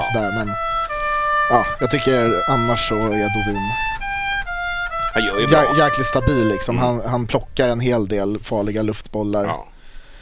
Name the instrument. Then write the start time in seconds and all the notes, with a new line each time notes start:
oboe
0.00 G5
0.21 F5
0.46 E5
0.88 D5
1.78 E5
3.10 G5
3.54 A5
4.00 G5
4.45 F5
4.89 E5
5.12 F5
5.32 D5
6.20 C5